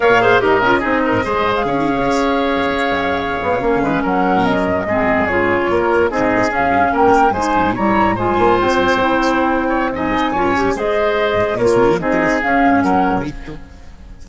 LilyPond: <<
  \new Staff \with { instrumentName = "flute" } { \time 4/4 \tempo 4 = 145 f''4 dis''2~ dis''8. f''16~ | f''1~ | f''4.~ f''16 fis''4 dis''4~ dis''16~ | dis''8. cis''2 dis''4 f''16~ |
f''8. g''4 gis''4 ais''4 gis''16~ | gis''8. g''2.~ g''16 | gis''2 dis''2 | cis''4 dis''4 f''4 fis''4 | }
  \new Staff \with { instrumentName = "oboe" } { \time 4/4 cis''8 c''8 ais'4 gis'8 ais'8 c''4 | cis''1~ | cis''4~ cis''16 b'8 ais'2 gis'16~ | gis'4.~ gis'16 ais'4 gis'4~ gis'16~ |
gis'8. ais'4 c''4 cis''4 c''16~ | c''2.~ c''8 cis''8 | dis''4 cis''4 c''2 | ais'4 gis'2 ais'4 | }
  \new Staff \with { instrumentName = "clarinet" } { \time 4/4 ais'8 gis'8 g'8 f'8 dis'4 gis'4~ | gis'1~ | gis'8. cis'2. c'16~ | c'8. f'2 dis'4 cis'16~ |
cis'4.~ cis'16 dis'4 e'4 f'16~ | f'4.~ f'16 e'2~ e'16 | dis'4 f'8 g'8 gis'2 | f'4 dis'4 cis'2 | }
  \new Staff \with { instrumentName = "bassoon" } { \time 4/4 ais4 dis'8 cis'8 c'4 gis4 | cis'1~ | cis'16 b8 ais8 gis8 fis2 gis16~ | gis8. cis4 ais4 c'4 cis'16~ |
cis'8. ais4 gis4 g4 gis16~ | gis16 ais8 c'2.~ c'16~ | c'4 cis'4 gis2 | ais4 c'4 cis'4 fis4 | }
>>